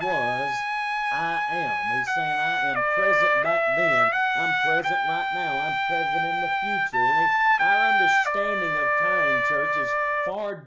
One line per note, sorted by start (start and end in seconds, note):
0.00 2.07 G#5
2.07 2.75 F#5
2.75 3.44 D5
3.44 4.12 E5
4.12 4.81 F#5
4.83 6.90 G5
6.92 7.59 A5
7.59 8.25 G5
8.25 10.32 D5